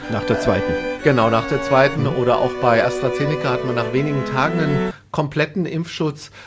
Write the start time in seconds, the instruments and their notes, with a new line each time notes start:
0.00 cello B3, viola D4, violin B4 G5
0.98 cello A#3, viola C#4, violin C#5 F#5
1.96 cello B3, viola F#4, violin B4 D5
3.45 cello A3
3.93 cello G#3, viola B3, violin E5
4.44 cello F#3, violin A4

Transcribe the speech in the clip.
Nach der zweiten. Äh, genau, nach der zweiten. Mhm. Oder auch bei AstraZeneca hat man nach wenigen Tagen einen kompletten Impfschutz.